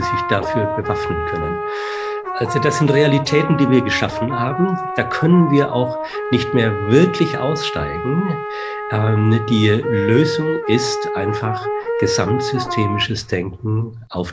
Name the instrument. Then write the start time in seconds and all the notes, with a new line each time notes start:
trombone
0.00 F4
0.42 D#4
0.83 G#4
2.24 F#4
2.46 F4
2.86 D#4
3.26 C#4
4.10 D#4
4.29 F4
4.49 F#4
5.30 F4
5.69 D#4
6.12 G#4
9.81 A#4
10.63 G#4
11.43 F#4
11.62 G#4
11.85 A#4
12.25 G#4
12.55 F#4
12.66 F4